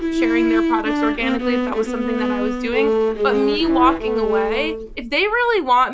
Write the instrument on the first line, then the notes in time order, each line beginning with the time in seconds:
viola
0.00 E4
0.84 D4
1.20 C4
1.40 B3
1.73 A3
1.85 B3
2.72 A3
3.16 G#3
3.59 E3
4.00 A3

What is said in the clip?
sharing their products organically if that was something that I was doing. But me walking away, if they really want